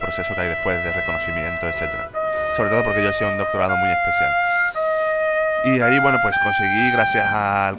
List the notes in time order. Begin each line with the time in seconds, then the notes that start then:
0.00 E5
2.13 D#5
3.68 F5
4.74 D#5
5.80 F5
6.31 G5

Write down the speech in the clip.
proceso que hay después de reconocimiento, etcétera. Sobre todo porque yo he sido un doctorado muy especial. Y ahí, bueno, pues conseguí, gracias al